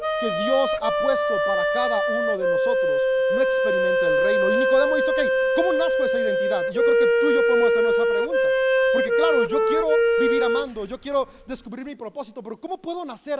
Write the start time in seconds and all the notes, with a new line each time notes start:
0.00 D#5
0.80 D5
2.38 C5
6.74 A#4
8.29 C5
9.08 A#4
9.48 A4
9.85 A#4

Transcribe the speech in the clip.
que Dios ha puesto para cada uno de nosotros, no experimenta el reino. Y Nicodemo dice, ok, ¿cómo nazco esa identidad? Y yo creo que tú y yo podemos hacernos esa pregunta. Porque claro, yo quiero vivir amando, yo quiero descubrir mi propósito, pero ¿cómo puedo nacer